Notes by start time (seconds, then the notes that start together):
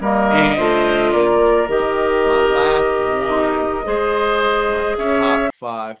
0.00 G3 A#3 A#4 D#5
0.56 A3 F4 C5
1.12 A#3 A#4 D5
1.67 D#3 G4 D#5
3.28 D#4
3.84 G#3 G#4 C5
4.97 C#4 C#5 E5